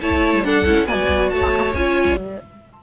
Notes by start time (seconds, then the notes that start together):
0.00 A3 E4 C#5 A5
0.43 D4 A4 F#5
0.64 C#4 E4
0.86 B3 F#4 D5 G#5
1.29 A3 C#5 A5
1.74 C#4 F4 G#5